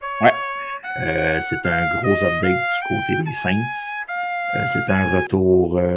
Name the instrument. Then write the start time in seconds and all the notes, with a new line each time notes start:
trumpet
0.01 C#5
0.82 F#5
1.63 F5
2.03 D#5
2.42 F5
2.81 G5
3.25 G#5
4.07 F5
4.88 G#5